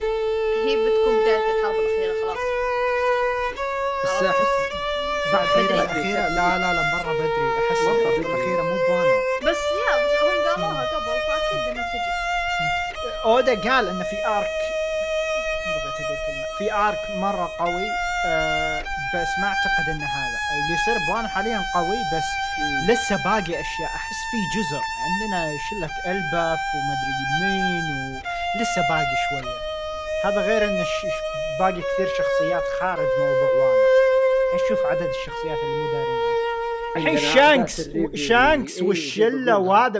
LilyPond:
\new Staff \with { instrumentName = "violin" } { \time 4/4 \tempo 4 = 51 a'2 b'4 cis''4 | d''4 f''4 ais'4 c''4 | d''4 dis''4 f''4 dis''4~ | dis''2. f''4 |
g''4 gis''4 g''2 | a''2 g''2 | f''4 dis''2 cis''4 | c''2 ais'2 | }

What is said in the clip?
هي بتكون بداية الحرب الأخيرة خلاص. بس أحس الأخيرة الأخيرة لا لا لا مرة بدري. أحس الحرب بدري. الأخيرة مو بوانو. بس يا بس هم قالوها قبل فأكيد إنها بتجي. أودا قال إنه في arc بغيت أقول كلمة في arc مرة قوي أه بس ما أعتقد إن هذا. اللي يصير بوانو حاليا قوي بس مم. لسه باقي أشياء. أحس في جزر. عندنا شلة إلباف ومدري مين ولسه باقي شوية. هذا غير إن باقي كثير شخصيات خارج موضوع وانو. الحين شوف عدد الشخصيات اللي مو دارين عنها. الحين شانكس شانكس إيه والشلة وهذا.